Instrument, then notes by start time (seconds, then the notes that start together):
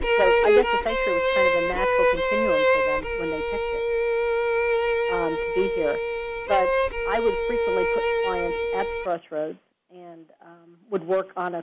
violin
0.02 A#4
0.44 G#4
0.62 A#4
0.88 C5
1.76 B4
2.15 C5
3.02 A#4
6.47 C5
6.91 A#4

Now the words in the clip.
So I guess the sanctuary was kind of a natural continuum for them when they picked it um, to be here. But I would frequently put clients at the crossroads and um, would work on a